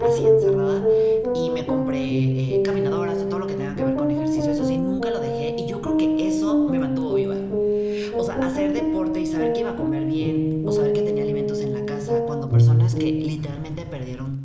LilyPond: \new Staff \with { instrumentName = "tuba" } { \time 4/4 \tempo 4 = 144 ais8 a8 g4 a4 b4 | c'4 c4 g2~ | g4 c'8 d'8 dis'8 d'8 c'4 | ais2 dis'4. d'8 |
c'4 g4 gis4. ais8 | c'8 d'8 dis'4. ais4 dis'8~ | dis'8 dis4 gis2~ gis8~ | gis4 ais4 ais,4 dis4 | }